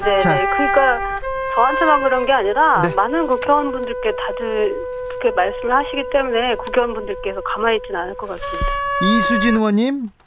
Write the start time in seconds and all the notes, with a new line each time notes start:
0.00 G4
1.22 C5
2.40 B4
8.39 C#5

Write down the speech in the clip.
네, 자. 네. 그러니까 저한테만 그런 게 아니라 네. 많은 국회의원분들께 다들 그렇게 말씀을 하시기 때문에 국회의원분들께서 가만히 있지는 않을 것 같습니다. 이수진 의원님